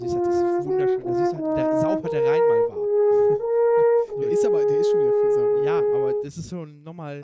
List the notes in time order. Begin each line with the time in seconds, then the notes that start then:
0.00 F4
0.65 F#4
1.04 F4
1.34 D#4
2.03 A#4
2.72 G#4
3.39 A#4
4.08 G#4